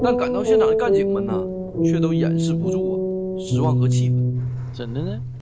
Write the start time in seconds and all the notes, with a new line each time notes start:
0.00 B3
0.45 A3
0.85 G3
1.29 F#3
1.76 E3
2.61 F#3
3.50 B2